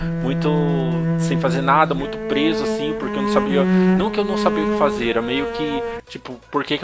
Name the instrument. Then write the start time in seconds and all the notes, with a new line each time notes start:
cello
0.00 E3
2.02 A3
3.00 G#3
3.50 F#3
4.01 G#3
5.03 A#3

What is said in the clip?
muito sem fazer nada, muito preso, assim, porque eu não sabia. Não que eu não sabia o que fazer, era meio que, tipo, por que, que